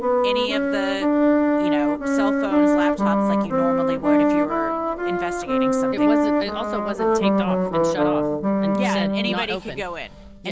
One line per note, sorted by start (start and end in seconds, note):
0.00 0.48 B3
0.48 0.97 C#4
1.00 1.99 D4
1.99 2.48 C#4
2.49 2.97 D4
2.97 3.47 G3
3.49 3.98 C4
4.02 4.48 D4
4.48 4.97 E4
4.97 5.46 F4
5.46 5.95 C4
5.96 6.45 D4
6.45 6.95 G#3
6.97 7.20 A3
7.20 7.45 G3
7.45 7.70 F#3
7.70 7.95 E3
7.95 8.41 D3
8.41 9.41 G3